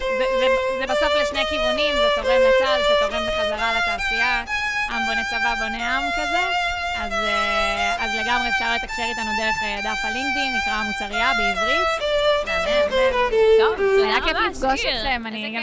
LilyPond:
\new Staff \with { instrumentName = "violin" } { \time 4/4 \tempo 4 = 135 c''2 d''4 dis''4 | d''4 c''4 d''4 dis''4 | f''4 g''4 gis''4 g''4~ | g''4 f''2. |
e''4. f''8 g''2 | a''2 g''2~ | g''4 f''4 e''4 d''4 | e''8 d''8 c''8 b'8 a'4 g'4 | }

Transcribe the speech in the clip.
זה, זה, זה בסוף לשני כיוונים, זה תורם לצה"ל, שתורם בחזרה לתעשייה, עם בונה צבא בונה עם כזה. אז, אה, אז לגמרי אפשר לתקשר איתנו דרך אה, דף הלינקדין, נקרא מוצריה בעברית. מהמם. טוב, תודה היה רבה, כיף לפגוש שיר. אתכם, אני גם.